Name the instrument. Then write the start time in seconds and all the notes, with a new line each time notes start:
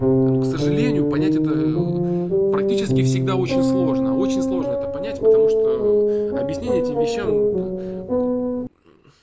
tuba
0.00 C3
0.58 D3
1.16 D#3
1.75 F3
2.29 G3
2.88 C3
3.48 C4
4.60 C#4
5.21 A3
5.77 G#3
6.31 C#4
6.66 B3
6.94 A#3
7.24 G#3
7.52 F#3
8.08 B3